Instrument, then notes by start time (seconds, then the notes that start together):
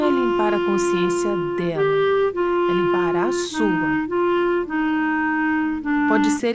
clarinet
0.00 F4
1.74 G4
2.32 F4
3.50 D#4
4.07 F4
4.66 D#4
5.81 D4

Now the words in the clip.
é limpar a consciência dela, é limpar a sua. Pode ser